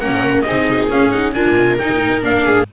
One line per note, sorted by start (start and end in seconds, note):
0.00 0.45 A#3
0.00 0.45 C#4
0.00 0.44 A#4
0.00 0.41 F#5
0.41 0.89 C4
0.41 0.90 D#4
0.41 1.34 G#4
0.41 0.85 D#5
0.89 1.33 C#4
0.89 1.11 C#4
0.89 1.10 F5
1.10 1.33 D#4
1.10 1.33 F#5
1.33 1.77 D4
1.33 1.79 F4
1.33 2.44 A#4
1.33 1.77 G#5
1.78 2.21 D#4
1.78 2.23 D#4
1.78 2.22 G5
2.21 2.64 A#3
2.21 2.64 D4
2.21 2.64 F5
2.44 2.64 G#4